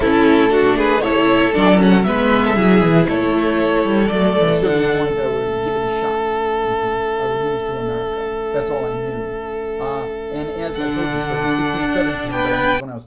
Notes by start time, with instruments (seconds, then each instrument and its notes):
0.00 cello A3, viola C#4, violin E4 A4
0.49 viola D4, violin F#4
0.76 violin G#4 B4
1.01 viola E4, violin A4 C#5
1.53 cello F#3, viola D4, violin D5
1.77 viola C#4, violin F#5
2.03 cello G#3, viola B3, violin B4 E5
2.45 violin A4
2.55 cello F#3, viola E4, violin G#4
2.81 cello E3
3.08 cello A3, violin A4 C#5
3.84 cello G3
4.07 cello F#3, viola A3, violin D5
4.37 cello E3
4.62 cello D3, viola D4, violin F#5
5.13 cello A3, viola C#4, violin E5
10.75 cello D3, viola D4, violin F#5
11.80 cello D4
12.30 cello B3, violin B4 G5